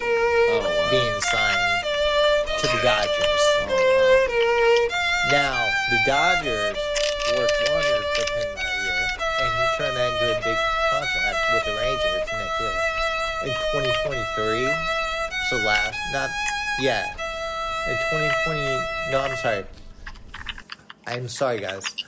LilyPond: \new Staff \with { instrumentName = "violin" } { \time 4/4 \tempo 4 = 98 ais'4 d''4 f''4 d''4 | dis''4 d''4 c''4 ais'4 | f''4 g''4 f''8 dis''8 d''4~ | d''2 fis''4 e''4 |
dis''4 e''4 fis''8 e''8 dis''4 | e''2 dis''4 e''4~ | e''4 fis''4 gis''2 | e''1 | }